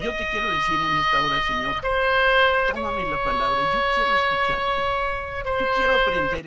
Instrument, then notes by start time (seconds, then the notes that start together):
oboe
0.00 D#5
1.83 C5
2.75 C#5
5.45 C5